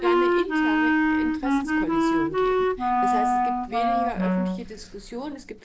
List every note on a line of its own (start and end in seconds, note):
0.00 0.46 F4
0.47 1.38 D#4
1.40 1.63 C#4
1.64 1.85 D#4
1.85 2.30 E4
2.30 2.76 F#4
2.76 3.68 B3
3.70 4.14 A#3
4.14 4.60 F#3